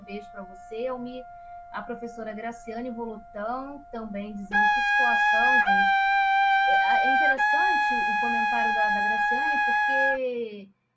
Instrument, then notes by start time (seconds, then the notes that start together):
trumpet
0.00 F5
4.51 G#5
5.65 G5
7.37 G#5